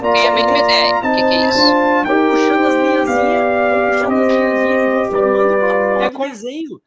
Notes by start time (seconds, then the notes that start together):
0.00 A#3 F4 D5 A#5
1.02 C4 D#4 C5 A5
1.54 D4 F4
2.04 D#4 G4 A#4 G5
2.56 C5
3.06 B3 D5 F5
4.06 C4 C5 D#5
5.10 G3 B4 D5
5.60 F4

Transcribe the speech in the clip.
Tem e a mínima ideia. O que, que é Eles isso? vão, vão puxando as linhazinhas, vão puxando as linhazinhas e vão formando a porra É do como- desenho.